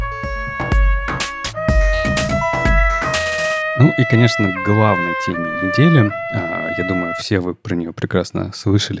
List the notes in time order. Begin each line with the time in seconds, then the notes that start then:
0.00 C#5
1.54 D#5
2.29 E5
3.03 D#5
3.79 E5
4.55 C5
5.32 D5
6.09 E5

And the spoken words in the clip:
Ну и, конечно, главной теме недели, а, я думаю, все вы про нее прекрасно слышали,